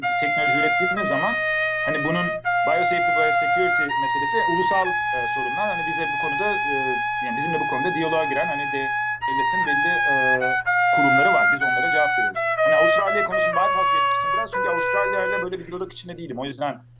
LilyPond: \new Staff \with { instrumentName = "trumpet" } { \time 4/4 \tempo 4 = 124 f''2 dis''2~ | dis''4 f''2. | ais''2 gis''2~ | gis''1~ |
gis''2. ais''4 | gis''4. fis''8 f''2 | fis''4. e''8 dis''4 e''8 dis''8 | cis''2 b'2 | }